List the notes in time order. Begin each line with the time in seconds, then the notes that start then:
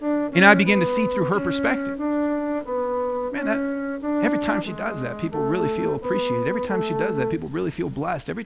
0.00 D4
0.31 C#4
0.64 B3
1.34 C#4
1.97 D4
2.64 B3
3.34 C#4
4.01 D4
4.65 G#3
5.30 A3
6.01 B3
6.67 A3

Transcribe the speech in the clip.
and I began to see through her perspective. Man, that, every time she does that, people really feel appreciated. Every time she does that, people really feel blessed. Every